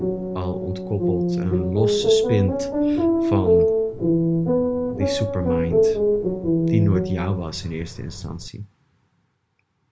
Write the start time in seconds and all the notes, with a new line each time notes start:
0.00 F#3
0.99 F3
1.50 F#3
1.75 G#3
2.03 A3
2.23 B3
2.47 C#4
2.72 D4
2.97 E4
3.43 A3
4.01 E3
4.46 B3
4.99 C#4
5.44 B3
5.71 A3
5.94 G#3
6.23 F#3
6.43 E3
6.93 F#3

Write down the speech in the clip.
al ontkoppelt en los spint van die supermind, die nooit jou was in eerste instantie.